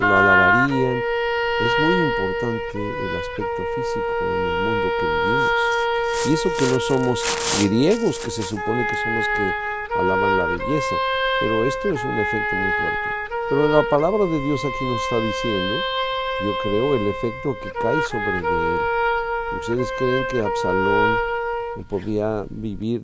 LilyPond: \new Staff \with { instrumentName = "oboe" } { \time 4/4 \tempo 4 = 88 f'4 ais'2. | b'4 ais'2.~ | ais'1~ | ais'8 gis'2 ais'4 c''8~ |
c''4. gis'2 ais'8~ | ais'8 c''2.~ c''8~ | c''2 ais'8 gis'8 ais'4~ | ais'4 c''4 ais'2 | }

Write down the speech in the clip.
lo alabarían. Es muy importante el aspecto físico en el mundo que vivimos. Y eso que no somos griegos, que se supone que son los que alaban la belleza. Pero esto es un efecto muy fuerte. Pero la palabra de Dios aquí nos está diciendo yo creo, el efecto que cae sobre de él. ¿Ustedes creen que Absalón podía vivir